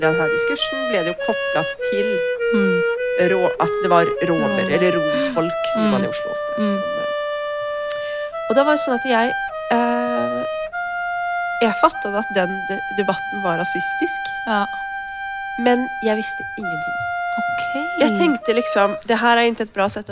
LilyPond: \new Staff \with { instrumentName = "clarinet" } { \time 4/4 \tempo 4 = 101 ais'4 dis''4 cis''4 b'4 | ais'4 b'4 gis'4 cis''4 | d''4 e''4 d''2~ | d''2 e''4 g''4 |
dis''2 f''2 | g''1~ | g''1 | f''2. dis''4 | }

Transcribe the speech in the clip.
denne diskursen ble det jo kopplat til Mm. Rå, at det var romer, eller romfolk, sier man i Oslo ofte. Mm. Eh, og da var det sånn at jeg eh, Jeg fattet at den debatten var rasistisk, ja. men jeg visste ingenting. Okay. Jeg tenkte liksom Det her er ikke et bra sett